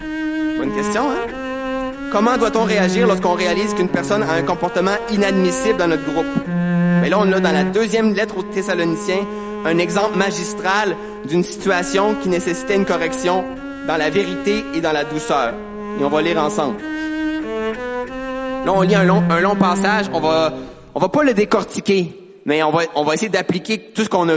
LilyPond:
\new Staff \with { instrumentName = "cello" } { \time 4/4 \tempo 4 = 93 dis'4 gis8 ais8 c'4 cis'4 | fis4 gis4 cis4 ais4 | c'4 cis'4 f4 fis4 | gis1~ |
gis2 cis'4 c'4~ | c'4 cis'2 ais4 | gis2 dis'4 a8 b8 | c'4 f4 g4 c4 | }